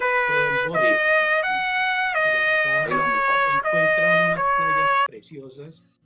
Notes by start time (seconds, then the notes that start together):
0.00 B4
0.73 D#5
1.43 F#5
2.14 D#5
2.89 C#5
3.63 D#5
4.36 C#5